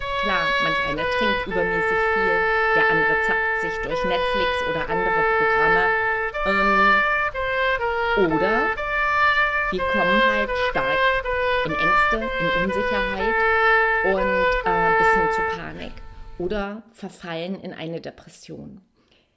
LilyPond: \new Staff \with { instrumentName = "oboe" } { \time 4/4 \tempo 4 = 123 cis''2 b'4 a'4~ | a'1 | b'2 a'2~ | a'4 d''2 c''4 |
ais'4 a'4 d''2 | c''4. b'8 c''4 b'4 | d''4 c''4 b'4 a'4~ | a'4 b'4 a'2 | }